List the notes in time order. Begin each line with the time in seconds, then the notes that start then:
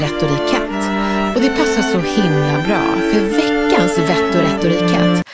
0.00 A#3 D4 F4 D5
0.36 A3
0.67 G3 A#4 E5
1.33 A3 C4 A4 F#5
1.98 B3 D4 G4 G5
2.62 C#4 E4 A4
3.29 D4 F5
3.93 A3 C#4 E5
4.27 G3
4.57 F3 D4 D5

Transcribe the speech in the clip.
retorikett. Och det passar så himla bra, för veckans vett och retorikett